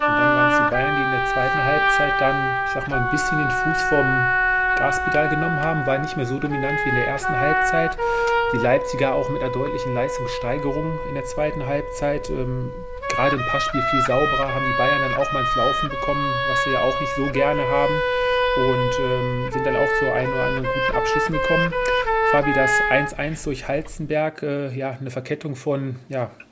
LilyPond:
\new Staff \with { instrumentName = "oboe" } { \time 4/4 \tempo 4 = 83 d'4 g'2. | fis'1~ | fis'4 gis'4 fis'4 ais'4 | b'1~ |
b'2 cis''8 dis''8 e''8 dis''8 | cis''4 dis''4 cis''2 | b'2. a'4 | b'8 c''8 a'8 c''8 b'8 a'8 gis'4 | }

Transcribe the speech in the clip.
Und dann waren es die Bayern, die in der zweiten Halbzeit dann, ich sag mal, ein bisschen den Fuß vom Gaspedal genommen haben, war nicht mehr so dominant wie in der ersten Halbzeit. Die Leipziger auch mit einer deutlichen Leistungssteigerung in der zweiten Halbzeit. Ähm, gerade im Passspiel viel sauberer, haben die Bayern dann auch mal ins Laufen bekommen, was sie ja auch nicht so gerne haben und ähm, sind dann auch zu ein oder anderen guten Abschlüssen gekommen. Fabi, das 1-1 durch Halzenberg, äh, ja, eine Verkettung von ja,